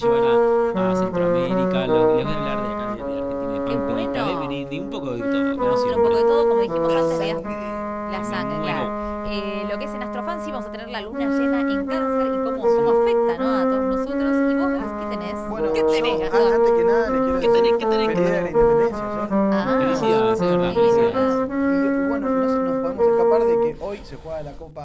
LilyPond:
\new Staff \with { instrumentName = "bassoon" } { \time 4/4 \tempo 4 = 81 ais4 fis8 f8 fis8 dis8 gis4 | cis2. cis'8 b8 | ais4 e4 gis2~ | gis2. cis'4 |
c'4 ais4 c'4 cis'4 | gis4 dis4 ais4 c'8 ais8 | a8 f8 ais8 gis8 g8 c'8 a8 f8 | ais8 c'8 cis'4 c'4 ais4 | }